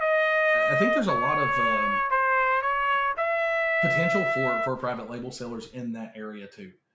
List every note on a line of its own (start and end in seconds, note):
0.00 1.04 D#5
1.07 2.10 C#5
2.10 2.62 C5
2.62 3.14 C#5
3.17 4.73 E5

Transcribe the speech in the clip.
I think there's a lot of um, potential for for private label sellers in that area too